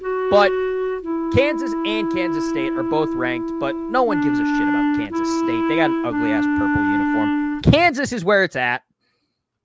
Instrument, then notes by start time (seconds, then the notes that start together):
clarinet
0.00 F#4
1.01 E4
4.05 D4
5.09 E4
6.08 D4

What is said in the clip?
But Kansas and Kansas State are both ranked, but no one gives a shit about Kansas State. They got an ugly ass purple uniform. Kansas is where it's at.